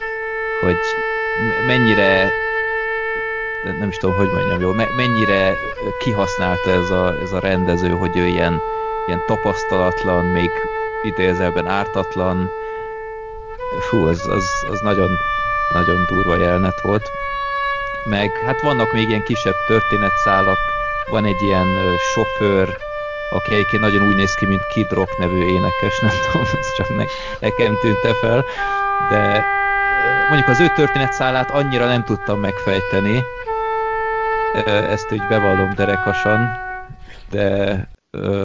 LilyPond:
\new Staff \with { instrumentName = "oboe" } { \time 4/4 \tempo 4 = 52 a'2.~ a'8 b'8 | cis''4 b'4. a'4.~ | a'2.~ a'8. b'16~ | b'16 cis''8 d''2 cis''4 a'16~ |
a'8. d''4. c''4. d''16~ | d''4.~ d''16 c''2 b'16~ | b'8. g'2.~ g'16 | b'4 a'4. g'8 fis'4 | }